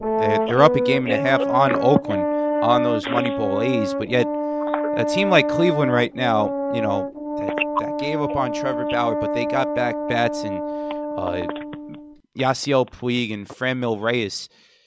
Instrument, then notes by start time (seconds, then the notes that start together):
horn
0.00 A3
0.52 B3
1.02 C#4
2.02 D4
3.03 C#4
4.07 D4
6.10 C#4
7.14 D4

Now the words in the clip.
They're, they're up a game and a half on Oakland on those Moneyball A's, but yet a team like Cleveland right now, you know, that that gave up on Trevor Bauer, but they got back bats and uh, Yasiel Puig and Franmil Reyes